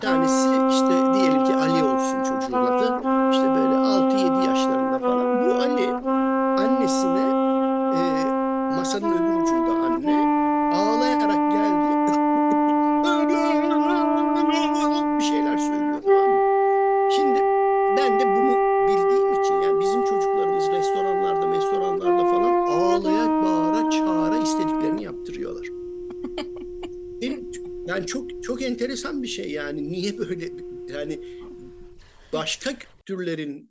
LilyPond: \new Staff \with { instrumentName = "saxophone" } { \time 4/4 \tempo 4 = 60 c'2~ c'8 b8 c'4~ | c'4 b4 c'2~ | c'4 e'4 d'2~ | d'1 |
g'1~ | g'2 f'4 dis'4~ | dis'4 f'2.~ | f'1 | }